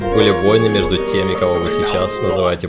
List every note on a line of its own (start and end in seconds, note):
0.00 0.45 A#3
0.00 0.46 F4
0.00 0.45 A#4
0.00 0.92 C#5
0.45 0.91 F3
0.45 0.92 G#4
0.45 1.93 C#5
0.91 1.39 G3
0.91 1.40 A#4
0.91 2.37 D#5
1.41 2.37 G#3
1.41 2.12 G#4
1.93 2.37 C5
2.15 2.37 F#4